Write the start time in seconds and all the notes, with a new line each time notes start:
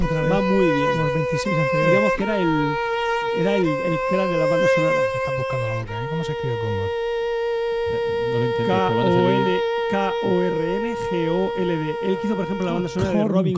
0.01 B4
1.44 C5
2.20 A#4
3.64 C5
5.87 A#4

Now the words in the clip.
Otra vez. Va muy bien. Por 26 anteriores. Digamos que era el era el, el crack de las bandas sonoras. Estás buscando la boca, ¿eh? ¿Cómo se escribe Congol? Eh, No lo intentes, te van a salir. K-O-N K-O-R-N-G-O-L-D. Él que hizo, por ejemplo, la banda sonora de Robin.